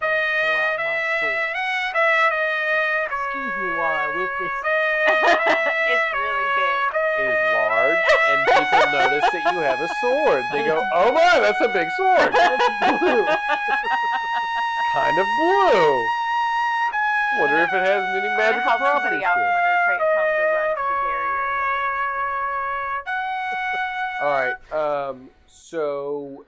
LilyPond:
\new Staff \with { instrumentName = "trumpet" } { \time 4/4 \tempo 4 = 78 dis''4 e''4 fis''8 e''8 dis''4 | cis''2 dis''4 e''4 | cis''4 dis''4 e''4 fis''4 | gis''2 fis''2 |
gis''2 ais''2~ | ais''2 gis''4 fis''4~ | fis''4 f''4 dis''4 cis''4~ | cis''2 fis''2 | }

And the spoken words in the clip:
when I pull out my sword. Excuse me while I whip this. it's really big. It is large, and people notice that you have a sword. They go, "Oh my, that's a big sword! It's blue. It's kind of blue." Wonder if it has any I'm gonna help somebody out to it. from under a crate and tell them to run to the barrier that Remy's creating. All right. Um, so